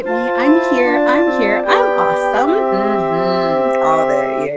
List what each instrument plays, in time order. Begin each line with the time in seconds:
0.00 bassoon F4, saxophone F4, horn C5, clarinet A5
0.44 bassoon E4
0.84 bassoon D4, horn D5
1.25 bassoon C4
1.64 bassoon B3, saxophone G4, clarinet G5
2.44 bassoon C4, horn C5, clarinet E5